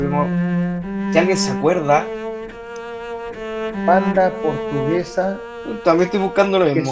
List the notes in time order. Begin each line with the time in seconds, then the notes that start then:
0.00 F3
0.83 G3
1.66 A3
2.50 A#3
3.34 A3
3.73 G3
4.17 A3
5.00 A#3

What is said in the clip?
como- Si alguien se acuerda, Banda portuguesa también estoy buscando lo que mismo.